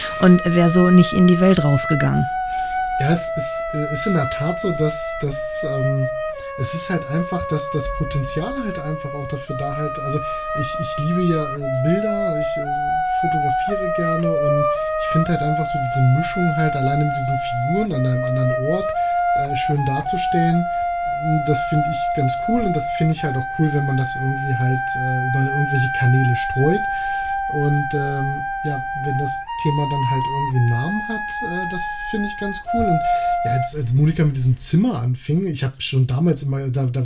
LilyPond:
\new Staff \with { instrumentName = "flute" } { \time 4/4 \tempo 4 = 57 dis''4. e''8 fis''4 e''4~ | e''4 dis''4 cis''2~ | cis''4 dis''2 e''4 | fis''4 dis''8 d''8 dis''8 f''4.~ |
f''4 dis''4 f''8 fis''16 gis''16 fis''8 f''8~ | f''2 g''2~ | g''1 | ais''4 gis''2 f''4 | }